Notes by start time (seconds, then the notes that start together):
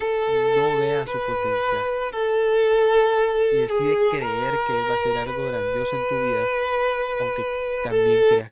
0.00 A4
1.06 B4
2.11 A4
3.68 G#4
4.21 A#4
5.26 B4
7.89 A4